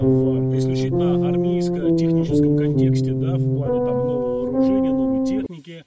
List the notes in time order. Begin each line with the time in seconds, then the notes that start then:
0.00 C3
0.91 F3
1.81 E3
2.28 D3
2.74 C3
3.65 B3
4.52 C4